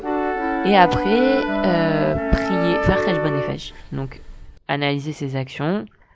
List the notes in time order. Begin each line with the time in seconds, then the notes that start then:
0.00 D4 F#4 A4 F#5
0.34 C#4 E4
0.71 B3 D4 B4
1.09 A3
1.46 G3 E5
2.13 A3 C#4 A4
2.50 D5
2.82 D3 F#4